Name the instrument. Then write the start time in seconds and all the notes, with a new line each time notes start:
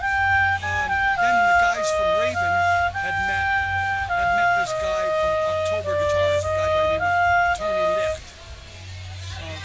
clarinet
0.00 G5
0.61 G#5
0.88 G5
1.16 F5
1.74 D#5
2.32 F5
2.93 G5
4.08 F5
4.66 D#5
5.83 D5
6.42 D#5
6.98 F5
7.58 D#5